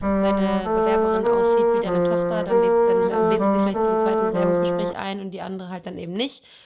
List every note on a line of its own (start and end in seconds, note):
0.01 0.63 G3
0.64 1.22 A3
1.22 1.84 A#3
1.84 2.46 F3
2.49 3.10 A#3
3.10 3.38 A3
3.38 3.69 G3
3.73 4.32 A3
4.32 4.94 F3